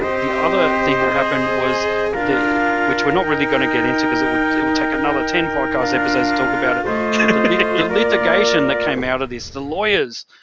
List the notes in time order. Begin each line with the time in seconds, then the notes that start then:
0.00 C4 G4 C5 D#5
1.09 G#4
2.12 D4 F4 A#4 F5
3.18 D#4 G5
5.79 D4 F4 F5
6.85 A3 C5 D#5
7.89 A#3 A#4 D5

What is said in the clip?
the other thing that happened was the which we're not really going to get into because it would it would take another 10 podcast episodes to talk about it but the, lit, the litigation that came out of this the lawyers